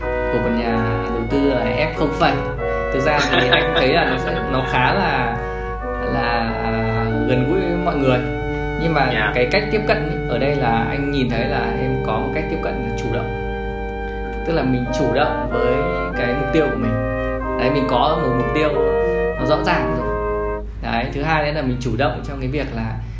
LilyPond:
<<
  \new Staff \with { instrumentName = "trumpet" } { \time 4/4 \tempo 4 = 93 b'4 fis''2. | e''4 d''4 cis''2~ | cis''4 d''4 e''4 fis''4~ | fis''1~ |
fis''4. g''2~ g''8~ | g''1 | f''4 g''4 dis''4 c''4 | d''4 dis''4. cis''8 c''4 | }
  \new Staff \with { instrumentName = "horn" } { \time 4/4 fis'2 b'4 ais'8 b'8 | cis''4 b'4 ais'2~ | ais'4 b'4 a'2~ | a'1~ |
a'4. ais'2~ ais'8~ | ais'2. dis''4~ | dis''4 d''4 c''4 g'8 a'8 | ais'2 gis'8 g'8 gis'4 | }
  \new Staff \with { instrumentName = "trombone" } { \time 4/4 dis'4 cis'4 dis'4 cis'4 | fis'1~ | fis'2 e'4 d'4~ | d'1~ |
d'1~ | d'2. dis'8 d'8 | c'4 g'2 dis'4 | f'4 ais4 dis'2 | }
  \new Staff \with { instrumentName = "tuba" } { \time 4/4 b4 ais4 b4 fis8 gis8 | ais4 b4 fis2~ | fis4 b8 cis'4. d'4~ | d'4 d2.~ |
d4. g2~ g8~ | g2. c'16 ais8. | a4 b4 c'2 | ais8 gis8 g8 f8 dis4 gis4 | }
>>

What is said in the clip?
của một nhà đầu tư là f không phải thực ra thì anh thấy là nó sẽ nó khá là là uh, gần gũi với mọi người. Nhưng mà yeah. Dạ. cái cách tiếp cận ấy, ở đây là anh nhìn thấy là em có một cách tiếp cận là chủ động. Tức là mình chủ động với cái mục tiêu của mình. Đấy mình có một mục tiêu nó rõ ràng rồi. Đấy thứ hai nữa là mình chủ động trong cái việc là